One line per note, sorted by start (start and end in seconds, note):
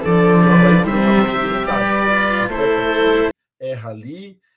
0.00 0.87 D3
0.00 0.84 F3
0.00 0.41 A4
0.00 0.86 D5
0.45 0.84 B4
0.84 1.67 C3
0.84 1.25 G3
0.84 1.66 C5
0.84 1.66 E5
1.26 2.08 G4
1.66 2.48 G3
1.66 2.50 B4
1.66 2.48 D5
2.09 2.50 F4
2.48 3.30 A3
2.48 3.31 E4
2.48 3.31 A4
2.48 3.31 C5